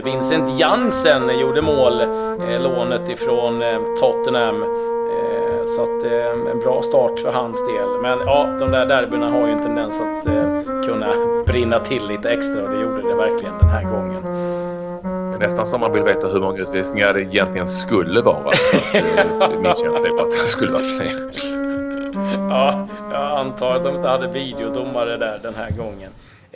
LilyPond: \new Staff \with { instrumentName = "bassoon" } { \time 4/4 \tempo 4 = 76 c4 c'8 ais8 a4 f4 | ais1~ | ais4. b4 c'4 d'8~ | d'8 dis'8 d'8 c'8 ais8 gis4 cis'8 |
c'8 ais8 gis8 fis8 f4 fis8 f8 | dis4 cis4 fis4 gis4 | a4 ais4 c'4 cis'4 | g4 gis4 f4 cis4 | }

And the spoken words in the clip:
Vincent Jansen gjorde mål. Eh, lånet ifrån eh, Tottenham. Eh, så att eh, en bra start för hans del. Men ja, de där derbyna har ju en tendens att eh, kunna brinna till lite extra och det gjorde det verkligen den här gången. Det är nästan som man vill veta hur många utvisningar det egentligen skulle vara. Min känsla är bara att det skulle vara fler. Ja, jag antar att de inte hade videodomare där den här gången.